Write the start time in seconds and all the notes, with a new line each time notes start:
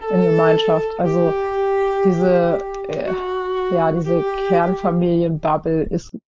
0.00 A4
1.02 G4
3.05 F#4
4.04 G4